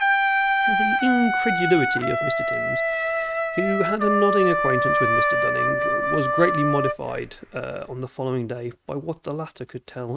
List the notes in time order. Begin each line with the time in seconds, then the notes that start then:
0.00 G5
1.00 F#5
2.01 E5
3.99 D5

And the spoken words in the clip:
The incredulity of Mr. Timms who had a nodding acquaintance with Mr. Dunning, was greatly modified uh, on the following day by what the latter could tell